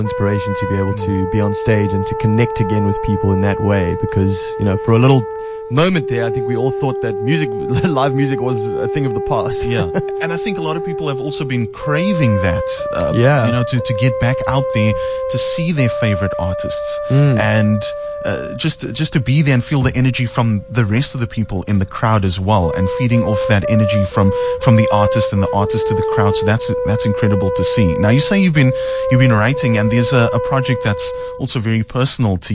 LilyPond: \new Staff \with { instrumentName = "horn" } { \time 4/4 \tempo 4 = 61 b'4 a'2.~ | a'2 g'2~ | g'1 | c''4 d''4 c''2 |
d''2. c''4~ | c''2. b'8 c''8 | d''8 b'8 c''8. b'16 a'4 b'4~ | b'4 c''4 b'2 | }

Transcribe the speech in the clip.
inspiration to be able to be on stage and to connect again with people in that way because you know for a little moment there I think we all thought that music live music was a thing of the past yeah and i think a lot of people have also been craving that uh, Yeah. you know to to get back out there to see their favorite artists Mm. and uh, just just to be there and feel the energy from the rest of the people in the crowd as well, and feeding off that energy from from the artist and the artist to the crowd. So that's that's incredible to see. Now you say you've been you've been writing, and there's a, a project that's also very personal to